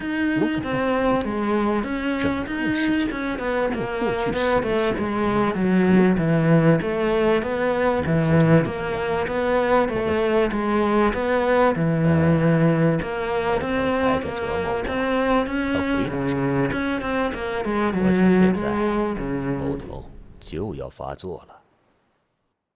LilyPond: \new Staff \with { instrumentName = "cello" } { \time 4/4 \tempo 4 = 97 dis'4 c'4 gis4 cis'4 | dis'4 cis'8 b8 ais4 b8 a8 | gis4 fis4 e4 a4 | b4 e4 ais4 b4 |
a4 gis4 b4 e4~ | e4 ais4 c'4 ais4 | c'4 cis'4 cis4 cis'8 c'8 | ais8 gis8 fis4 gis4 cis4 | }